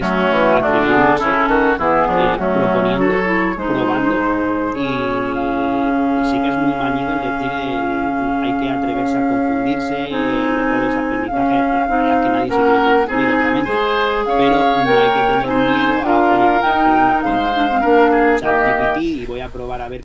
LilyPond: <<
  \new Staff \with { instrumentName = "flute" } { \time 4/4 \tempo 4 = 101 fis'4. gis'8 a'4 gis'4 | fis'4 cis''4 c''2 | cis''4 f''2.~ | f''1~ |
f''4 gis''2 f''4~ | f''4 fis''4 gis''2 | f''4 g''4 gis''4 f''4 | g''4 f''2 dis''4 | }
  \new Staff \with { instrumentName = "oboe" } { \time 4/4 cis'4 d'4 e'8 fis'8 e'8 d'8 | cis'4 a'4 gis'2~ | gis'1~ | gis'1~ |
gis'1~ | gis'4 ais'4 gis'4 c''4 | cis''2 c''4 ais'4~ | ais'4 c''4 ais'8 gis'8 g'4 | }
  \new Staff \with { instrumentName = "clarinet" } { \time 4/4 a4. b8 cis'4 b4 | a4 fis'8 e'8 dis'2 | cis'1~ | cis'1~ |
cis'4 dis'2 cis'4 | dis'4 cis'4 dis'4 gis'4~ | gis'4 ais'4 dis'4 f'4 | dis'4. d'16 c'16 d'4 ais4 | }
  \new Staff \with { instrumentName = "bassoon" } { \time 4/4 fis8 e8 d4 cis8 dis8 e8 f8 | fis2 gis4 gis,4 | cis1~ | cis2. cis'4~ |
cis'4 c'2 cis'4 | c'4 ais4 c'4 gis4 | cis'4 ais4 c'4 d'4 | dis'4 gis4 ais4 dis4 | }
>>